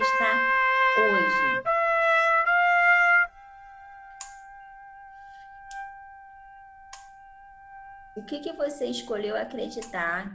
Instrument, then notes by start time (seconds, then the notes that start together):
trumpet
0.00 C5
1.65 E5
2.45 F5
3.27 G5